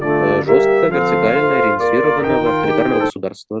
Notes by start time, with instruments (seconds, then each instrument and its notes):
0.00 tuba D3, trombone A3, horn F4, trumpet D5
0.44 tuba G3, trombone A#3, horn G4, trumpet E5
0.87 tuba F3, trombone C4, horn A4, trumpet F5
1.32 tuba A3, trombone F4, horn C5
1.78 tuba A#3, horn A#4, trumpet D5
2.23 tuba D#3, trombone D#4, trumpet G5
2.45 trombone F4
2.65 tuba D#4, trombone G4
2.90 trombone G#4, horn C5
3.00 trombone A4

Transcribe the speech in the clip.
э, жестко вертикально ориентированного авторитарного государства.